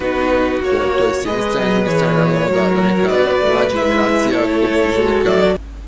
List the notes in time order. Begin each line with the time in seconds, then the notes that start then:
0.00 B3 D#4 F#4 B4
0.61 A#3 F#4 C#5
1.25 G#3 G#4 B4 D#5
1.57 F#3
1.86 E3 C#5
2.46 F#3 F#4 A#4
3.08 B3 B4 D5
3.40 A3
3.70 G#3 E4 E5
4.30 A3 A4 C#5
4.93 G#3 F#4
5.25 F#3 D5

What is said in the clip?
to, to je s jedne strane, s druge strane naravno da, da neka mlađa generacija klub književnika